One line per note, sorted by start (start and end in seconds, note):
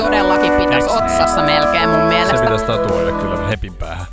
0.00 0.88 B3
0.00 0.89 D4
0.00 0.90 F#4
0.00 0.87 D5
0.87 1.76 G#3
0.87 1.78 B3
0.87 3.10 E4
0.87 1.31 E5
1.32 1.76 D5
1.76 2.65 A3
1.76 2.67 A3
1.76 2.66 C#5
2.66 3.51 E3
2.66 3.51 G#3
2.66 3.51 B4
3.10 3.51 D4